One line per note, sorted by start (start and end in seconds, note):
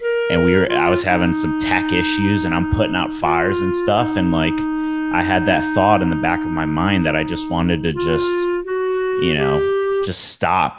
0.00 0.67 A#4
0.67 1.03 F4
1.05 3.21 D#4
3.21 3.93 F4
3.93 7.91 D#4
7.93 8.64 F4
8.64 9.36 F#4
9.36 10.08 G4